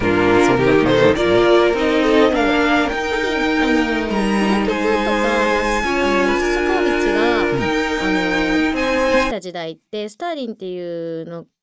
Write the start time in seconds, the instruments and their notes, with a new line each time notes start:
0.00 cello A#3, viola D4, violin F4 A#4
0.57 cello D#3, viola D#4, violin G4
0.85 violin A4 C5
1.15 cello A#3, viola F4, violin A#4 D5
1.73 cello C4, viola D#4, violin D#5
2.02 violin A4
2.31 cello A#3, viola D4, violin A#4 F5
2.89 viola D#4, cello D#4, violin G5
4.09 cello G3, violin A#5
4.66 cello G#3, violin C5 G#5
5.83 cello C#4, viola F4, violin C#5
6.26 violin B4
6.39 cello D4, violin A#4
7.57 viola D#4, cello D#4, violin G5
8.72 cello C4, violin C5 G#5